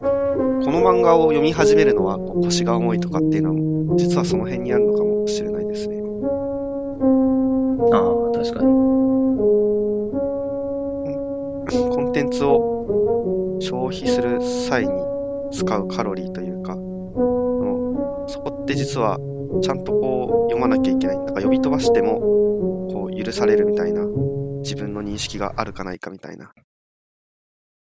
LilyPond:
\new Staff \with { instrumentName = "tuba" } { \time 4/4 \tempo 4 = 77 cis'8 c'8 ais4 gis8 fis8 f4 | dis4 f8 fis8 gis2 | cis'4 c'4 ais4 c'4 | gis4 cis'2 b4 |
ais8 gis16 ais16 fis4 b4 cis'4 | fis2 b4 cis'4 | cis4 fis8 gis8 ais8 c'8 cis'8 c'8 | ais8 gis8 fis4 gis4 cis4 | }